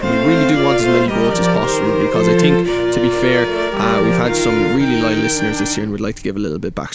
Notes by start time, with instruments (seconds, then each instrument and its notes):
0.00 cello A3, viola C4, violin C5 F5
0.54 cello A#3, viola F4, violin D5
0.80 cello A3, violin C5
1.05 cello G3, viola G4, violin A#4 D#5
1.30 cello F3, violin D5
1.60 cello D#3, violin C5
2.12 cello F3, viola F4, violin A4
2.64 cello A#2, violin A#4 D5
3.18 cello A#3
3.46 cello A3
3.70 cello G3, viola G4
3.99 cello F3
4.24 cello D#3, viola F4, violin F5
4.50 cello D3
4.79 cello D#3, viola D#4, violin G5
5.34 viola D4